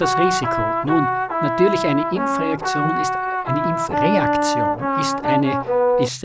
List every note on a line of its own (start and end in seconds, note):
0.01 0.43 F#4
0.43 0.87 E4
0.88 1.30 F#4
1.30 2.15 E4
2.15 2.59 C#4
2.64 3.46 F#4
3.46 3.89 E4
3.91 4.78 D4
4.78 5.22 C#4
5.22 5.43 D4
5.43 5.65 C#4
5.66 6.08 B3